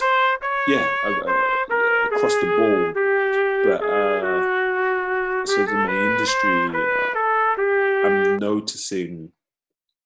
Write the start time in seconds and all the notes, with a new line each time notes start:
0.00 C5
0.41 C#5
1.26 C5
1.69 A#4
2.10 G#4
2.95 G4
3.80 G#4
4.22 F#4
5.47 G4
5.66 A4
5.87 B4
6.27 C5
6.73 B4
7.14 A4
7.57 G4